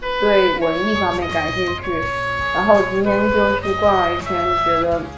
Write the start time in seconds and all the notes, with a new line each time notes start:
0.02 B4
0.60 C#5
1.21 D#5
1.82 C#5
3.04 B4
3.62 D#5
4.25 E5